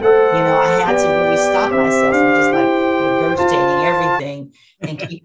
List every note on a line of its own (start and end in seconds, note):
0.00 0.85 A3
0.00 0.85 A4
0.00 0.86 C5
0.00 0.86 F#5
0.85 1.70 B3
0.85 3.36 G4
0.85 1.69 D5
0.85 1.70 G5
1.69 2.12 C4
1.69 4.20 C5
1.69 2.11 E5
2.11 2.52 D4
2.11 2.52 F5
2.52 3.36 E4
2.52 3.36 G5
3.36 4.20 F4
3.36 4.20 A5